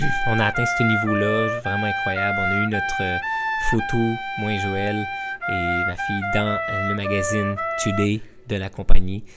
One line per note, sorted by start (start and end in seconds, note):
0.00 0.54 G5
0.54 1.06 F5
1.06 1.60 D5
1.64 2.15 G5
2.15 2.69 F5
2.72 3.22 G5
3.22 3.76 A5
3.78 5.40 G5
5.40 5.94 F5
5.97 6.21 G5
6.21 6.45 F5
6.45 6.99 E5
7.03 7.56 D5
7.56 8.10 E5